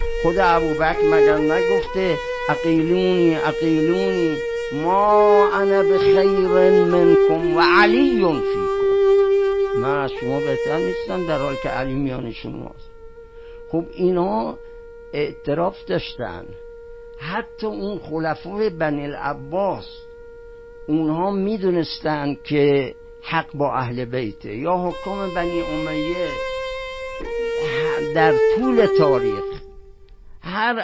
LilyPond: \new Staff \with { instrumentName = "viola" } { \time 4/4 \tempo 4 = 65 ais'4 gis'8 ais'8 b'4 ais'4~ | ais'4. gis'8 g'4 gis'8 g'8 | f'4 g'2 ais'4 | c''4 ais'2.~ |
ais'1~ | ais'1~ | ais'2. c''4~ | c''4. ais'4 a'8 g'4 | }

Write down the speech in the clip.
خود ابوبکر مگر نگفته اقیلونی اقیلونی؟ ما انا بخیر منکم و علی فیکم. من از شما بهتر نیستم در حال که علی میان شماست. خب اینا اعتراف داشتن. حتی اون خلفای بنی العباس اونها می‌دونستن که حق با اهل بیته. یا حکام بنی امیه در طول تاریخ هر